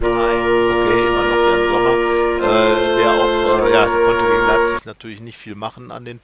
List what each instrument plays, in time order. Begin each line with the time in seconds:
0.00 bassoon A#2, clarinet F4, oboe A#4, flute D5
1.21 bassoon A#3
2.40 bassoon A3, flute C5, oboe C5
3.59 bassoon A#3, oboe A#4, flute C#5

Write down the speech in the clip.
Nein. Okay, immer noch Jan Sommer, äh, der auch, äh, ja, der konnte gegen Leipzig natürlich nicht viel machen an den